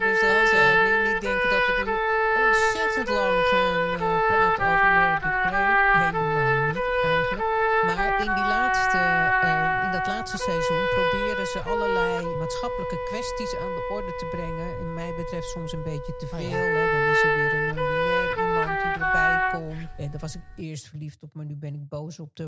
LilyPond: \new Staff \with { instrumentName = "oboe" } { \time 4/4 \tempo 4 = 98 a'2 b'4 a'4~ | a'4 b'4. a'4 g'8~ | g'8 fis'8 g'4 a'4 b'4 | a'4 g'8 fis'2~ fis'8~ |
fis'4 b'2 ais'4 | b'1~ | b'2. a'4~ | a'4 b'4 a'8 g'8 fis'4 | }